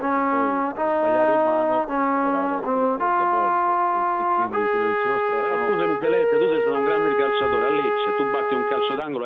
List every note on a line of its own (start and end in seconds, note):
0.00 0.75 C#4
0.76 1.88 D#4
1.88 2.62 C#4
2.64 2.99 C4
2.99 4.49 F4
4.52 6.02 G#4
6.02 6.74 A#4
6.74 8.99 G#4